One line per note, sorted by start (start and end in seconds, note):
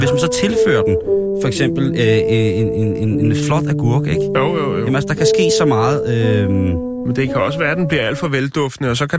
0.01 0.51 B3
0.51 1.03 A3
1.05 1.55 G3
1.55 2.04 E3
2.04 3.08 A3
3.12 4.11 D3
4.11 5.14 G3
5.17 6.20 A3
6.20 7.24 B3
7.26 8.28 C#4